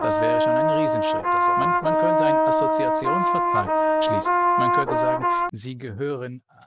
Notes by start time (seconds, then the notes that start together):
0.00 D#4
1.23 F4
1.83 D#4
3.04 F4
3.66 D#4
4.24 F4
4.90 D#4
5.21 F4